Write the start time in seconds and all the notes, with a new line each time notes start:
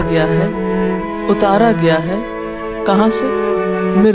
0.00 E3 E4 G#4 B4
0.51 F#3 A4
1.00 G#3 B4
1.52 E3
2.04 A3 C#5
2.54 A4
3.03 G#3 F#4 D5
3.56 F#3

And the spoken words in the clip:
گیا ہے، اتارا گیا ہے، کہاں سے؟ مر